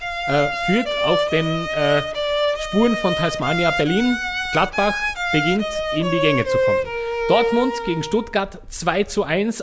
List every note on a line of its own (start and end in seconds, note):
0.00 0.85 F5
0.85 1.28 D5
1.28 2.14 D#5
2.14 2.55 D5
2.55 3.41 D#5
3.42 3.85 F5
3.86 4.71 F#5
4.72 5.15 G#5
5.15 5.58 F5
5.59 6.02 D#5
6.02 6.44 C#5
6.44 6.85 C5
6.85 8.35 A#4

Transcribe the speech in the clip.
Äh, führt auf den äh, Spuren von Tasmania Berlin. Gladbach beginnt in die Gänge zu kommen. Dortmund gegen Stuttgart 2 zu 1.